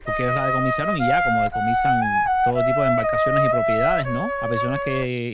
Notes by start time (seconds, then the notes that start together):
0.05 D#5
0.98 F5
1.51 F#5
2.01 G#5
2.26 F#5
2.54 E5
3.03 D#5
3.52 E5
4.04 C#5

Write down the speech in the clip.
Porque ellos la decomisaron y ya, como decomisan todo tipo de embarcaciones y propiedades, ¿no? A personas que